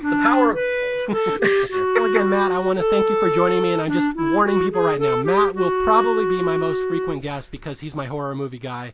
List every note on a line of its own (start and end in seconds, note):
0.00 0.53 D4
0.53 1.08 B4
1.11 1.39 A4
1.39 1.66 G4
1.69 2.76 F#4
2.76 3.85 A4
3.85 4.13 D4
4.14 4.42 E4
4.43 4.70 F#4
4.71 4.98 G#4
4.98 5.24 A4
5.24 5.51 G4
5.53 7.18 F#4